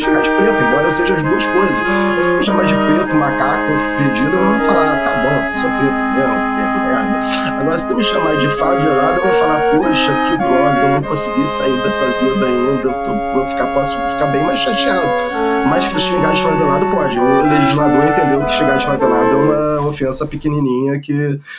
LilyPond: <<
  \new Staff \with { instrumentName = "flute" } { \time 4/4 \tempo 4 = 98 ais'2 c''4 cis''4 | dis''4 c''2 cis''8 dis''8 | e''4 dis''2.~ | dis''2 f''4 fis''4 |
gis''4 f''4 dis''2~ | dis''4 f''2.~ | f''4 fis''4 a''2 | g''4 fis''4 e''8. d''16 c''4 | }
  \new Staff \with { instrumentName = "oboe" } { \time 4/4 g'2 gis'2 | ais'4 gis'2.~ | gis'1~ | gis'4 c''4 cis''2 |
dis''4 cis''4 c''2~ | c''4 cis''2.~ | cis''1 | d''8 e''8 a'4 b'4 a'4 | }
  \new Staff \with { instrumentName = "clarinet" } { \time 4/4 dis'2. f'4 | dis'2. cis'4~ | cis'4 c'2.~ | c'4 gis'2 ais'4 |
dis'4 f'8 fis'8 gis'2~ | gis'1~ | gis'4 cis'4 fis'2~ | fis'8 e'8 d'4 b4 e'4 | }
  \new Staff \with { instrumentName = "bassoon" } { \time 4/4 dis2 gis4 g8 f8 | g4 gis2 e8 dis8 | cis4 gis2.~ | gis2 cis'8 c'8 ais4 |
c'4 cis'4 gis2~ | gis4 cis2. | cis'8 b8 a8 gis8 fis2 | b8 cis'8 d'4 gis4 a4 | }
>>